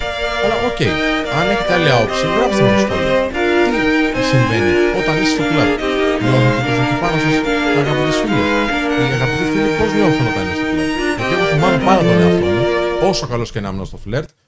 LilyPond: <<
  \new Staff \with { instrumentName = "violin" } { \time 4/4 \tempo 4 = 145 f''2 g''4 f''4 | g''4 dis''4 d''4 dis''4 | f''4 g''4 gis''2 | g''4 f''4 dis''4 f''4~ |
f''4 g''4 f''4 dis''4 | f''4. fis''4. g''4~ | g''2 ais''4 g''4 | f''8 dis''8 d''8 dis''8 d''2 | }
  \new Staff \with { instrumentName = "violin" } { \time 4/4 d''2 dis''4 d''4~ | d''4 c''4 b'4 c''4 | ais'2 c''4 ais'4~ | ais'4. gis'8 g'4 c''4 |
ais'2~ ais'8 gis'8 fis'4 | b'4 ais'2.~ | ais'2. dis''8 d''8 | c''8 ais'8 a'4 ais'2 | }
  \new Staff \with { instrumentName = "viola" } { \time 4/4 ais'1 | g'1 | f'4 dis'2 f'4 | dis'4 d'4 dis'2 |
d'4 dis'4 d'4 dis'4~ | dis'4 d'4 dis'2~ | dis'2~ dis'8 f'8 g'4 | c'4 f'2. | }
  \new Staff \with { instrumentName = "cello" } { \time 4/4 ais2 dis'4 ais4 | b4 c'4 g4 c'4 | d'4 dis'4 c'4 d'4 | dis'4 ais4 c'8 ais8 gis4 |
ais4 dis4 ais4 b8 ais8 | gis4 ais4 dis2~ | dis4 dis'4. d'8 c'8 ais8 | a8 g8 f4 ais2 | }
>>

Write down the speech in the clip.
Αλλά οκ. Αν έχετε άλλη άποψη, γράψτε μας στα σχόλια. Τι συμβαίνει όταν είστε στο κλαμπ; Νιώθετε την προσοχή πάνω σας, αγαπητές φίλες; Οι αγαπητοί φίλοι πώς νιώθουν όταν είναι στο κλαμπ; Γιατί εγώ θυμάμαι πάρα τον εαυτό μου, όσο καλός και να ήμουν στο φλερτ,